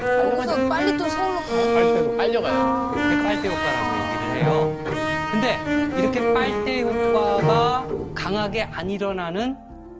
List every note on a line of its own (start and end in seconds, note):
0.00 0.49 B3
0.50 0.75 C4
0.76 1.01 D4
1.01 1.48 D#4
1.48 2.44 A#3
2.44 2.93 C4
2.96 3.45 D4
3.46 4.41 D#4
4.41 4.90 D#3
4.92 5.66 D#4
5.66 5.90 D4
5.91 6.15 C4
6.16 6.41 A#3
6.41 6.90 G#3
6.90 7.39 A#3
7.42 7.91 D#3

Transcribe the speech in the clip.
여기서 빨리 또 서울로 가요? 빨대로. 아. 그게 빨대 효과라고 얘기를 해요. 근데 이렇게 빨대 효과가 강하게 안 일어나는